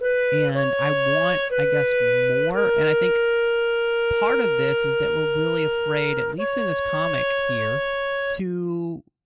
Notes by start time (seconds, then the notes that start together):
0.00 B4
0.54 C#5
1.50 B4
2.53 A#4
6.37 C#5